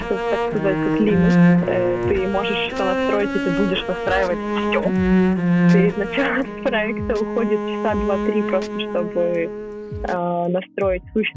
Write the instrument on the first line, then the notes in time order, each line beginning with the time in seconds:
cello
0.00 A#3
0.51 D#3
1.10 F3
1.61 A#2
2.16 A#3
2.70 C4
3.20 C#4
3.78 A#3
4.29 G#3
4.84 F#3
5.36 F3
5.90 A#3
6.44 G#3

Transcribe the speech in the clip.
так сказать, как Linux. Э, ты можешь все настроить, и ты будешь настраивать все. Перед началом проекта уходит часа два-три просто, чтобы э, настроить сущность.